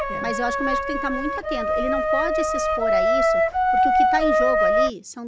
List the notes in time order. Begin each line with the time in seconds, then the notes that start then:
0.00 C#5
1.42 D#5
2.79 E5
3.51 F#5
4.19 D#5